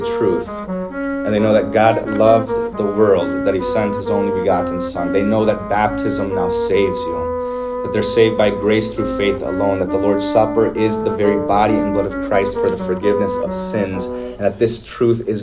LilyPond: \new Staff \with { instrumentName = "bassoon" } { \time 4/4 \tempo 4 = 134 ais4 gis8 fis8 cis'4 cis4 | dis'8 cis'8 c'8 ais8 gis4 cis'4 | b4 ais4 c'4 cis'4 | gis4 cis'4 ais4 b4~ |
b1 | c'4 cis'4 d'2 | a4 d4 d'4 cis'8 b8 | ais8 fis8 b4 fis4 b,4 | }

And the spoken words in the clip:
truth. And they know that God loved the world, that He sent His only begotten Son. They know that baptism now saves you, that they're saved by grace through faith alone, that the Lord's Supper is the very body and blood of Christ for the forgiveness of sins, and that this truth is